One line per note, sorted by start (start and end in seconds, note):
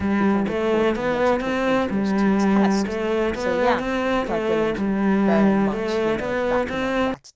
0.00 0.46 G3
0.47 0.95 A3
0.95 1.40 B3
1.40 1.88 C4
1.90 2.85 G3
2.86 3.34 A3
3.35 3.79 B3
3.79 4.26 C4
4.26 4.74 A3
4.77 5.71 G3
5.71 6.19 A3
6.19 6.67 B3
6.69 7.14 C4